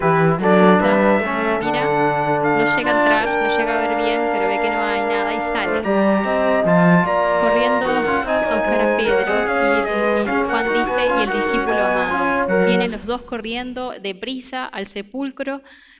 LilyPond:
<<
  \new Staff \with { instrumentName = "trumpet" } { \time 4/4 \tempo 4 = 149 b'4 d''4 e''2 | fis''2 f''4 a''4 | g''4 f''2.~ | f''2~ f''8 ais''4.~ |
ais''8 a''4 ais''2 fis''8~ | fis''8 gis''2 fis''4 f''8~ | f''8 dis''4 f''8 fis''4 gis''4 | fis''4 gis''2 fis''4 | }
  \new Staff \with { instrumentName = "horn" } { \time 4/4 g'4 a'4 b'4 a'4~ | a'2. d''4 | ais'1~ | ais'2 c''8 d''4 dis''8~ |
dis''4. d''2 ais'8~ | ais'8 dis''8 cis''8 c''4 cis''8 dis''8 cis''8~ | cis''8 b'4 gis'8 ais'4 b'4 | ais'4 dis''4 cis''2 | }
  \new Staff \with { instrumentName = "trombone" } { \time 4/4 e'4 d'2 cis'4 | d'2. f'4 | d'1~ | d'2~ d'8 g'4.~ |
g'8 f'2. fis'8 | f'8 dis'2 ais'8 gis'4~ | gis'4. cis'4 fis'4 f'8 | fis'2 f'4 ais'4 | }
  \new Staff \with { instrumentName = "cello" } { \time 4/4 e4 fis4 g4 a4 | d2. d'4 | ais1~ | ais2 a8 g4 c'8~ |
c'8 f4 ais2 dis'8 | cis'8 c'8 ais8 gis4 ais8 c'8 cis'8~ | cis'8 gis4 cis'8 ais8 dis'8 b8 cis'8 | dis'8 cis'8 b4 cis'4 fis4 | }
>>